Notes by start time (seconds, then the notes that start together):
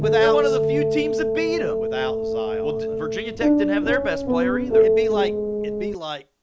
0.00 A3
3.40 D4
3.85 C#4
4.27 B3
4.71 A3
5.10 G#3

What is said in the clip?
Without They're one of the few teams that beat them. without Zion. well, though. Virginia Tech didn't have their best player either. it'd be like it'd be like